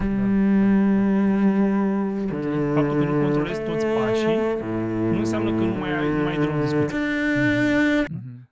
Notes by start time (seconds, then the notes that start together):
0.00 G3
2.31 D3
3.48 A3
4.60 A2
5.74 D3
6.91 D4